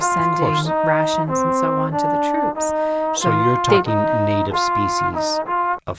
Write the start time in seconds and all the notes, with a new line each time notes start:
0.00 F4
0.65 D#4
1.27 C4
1.91 D4
2.55 D#4
3.20 F4
3.86 D#4
4.52 F4
5.13 D#4
5.46 F4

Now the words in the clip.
sending rations and so on to the troops. So, So you're they- talking native species of